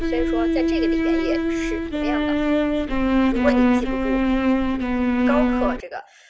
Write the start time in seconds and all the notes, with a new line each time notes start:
0.00 E4
1.91 D4
2.89 C4
3.35 B3
3.84 C4
4.79 B3